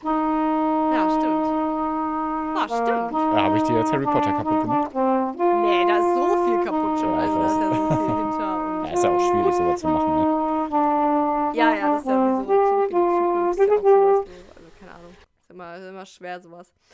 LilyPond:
\new Staff \with { instrumentName = "saxophone" } { \time 4/4 \tempo 4 = 135 dis'1~ | dis'2 ais4 dis'4~ | dis'4 d'4 dis'8 d'8 c'4 | f'2. dis'4~ |
dis'1 | f'2 dis'2 | d'2 dis'8 d'8 c'4 | g'4 f'4. g'16 gis'16 g'4 | }